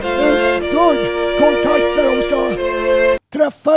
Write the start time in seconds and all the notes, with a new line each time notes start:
0.00 A3 F4 C5 F5
0.61 A#3 A#4 D5
2.56 A3 C5